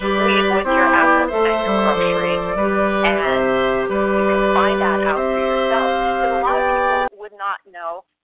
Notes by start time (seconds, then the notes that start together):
0.00 G3 G4 B4 D5
0.63 C4 E4 G4 C5
0.94 B3 D5
1.27 A3 A4 C5 E5
1.65 G3
1.93 F3 D5
2.55 G3 G4 B4
3.20 C3 C5 E5
3.88 G3 B4 D5
5.14 C4 C5 E5
5.80 F5
6.45 B3 D5 G5